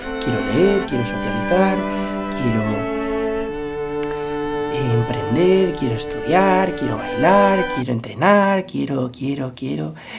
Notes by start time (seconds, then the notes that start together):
0.00 A3 C4 A4 F#5
0.86 G3 D4 B4 G5
1.77 E5
2.63 A3 C#4 A4
3.48 D3 D4 F#5
6.10 D4
6.96 B3 B4 G5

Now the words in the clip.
Quiero leer, quiero socializar, quiero emprender, quiero estudiar, quiero bailar, quiero entrenar, quiero, quiero, quiero,